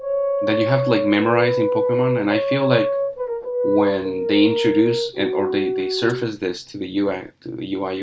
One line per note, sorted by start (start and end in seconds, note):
0.00 1.14 C#5
1.15 2.26 B4
2.26 3.12 C#5
3.16 3.28 B4
3.28 3.42 A#4
3.43 4.00 B4
4.01 5.13 A#4
5.13 6.27 F#4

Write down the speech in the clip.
that you have to like memorize in Pokemon, and I feel like when they introduce and or they, they surface this to the UI to the UI